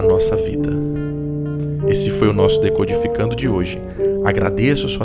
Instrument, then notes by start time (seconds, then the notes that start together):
tuba
0.00 A3
0.50 D3
1.81 G3
2.36 A3
2.88 A#3
3.42 F#3
3.97 G3